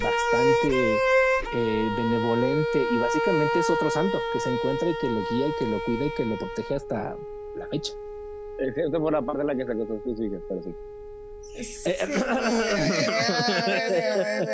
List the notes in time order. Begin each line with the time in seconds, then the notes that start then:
0.00 A#4
0.71 C5
1.44 A#4
6.78 G#4